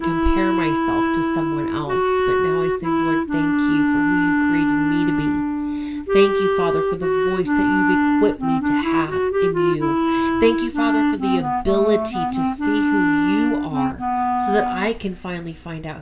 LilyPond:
\new Staff \with { instrumentName = "clarinet" } { \time 4/4 \tempo 4 = 129 e'1 | fis'2 e'4 d'4~ | d'1~ | d'4 g'2 fis'4 |
d'2 c'8 d'8 e'8 fis'8 | g'8 f'8 e'2 d'4 | c'8 b8 a4 b8 c'8 d'4~ | d'4. c'8 b2 | }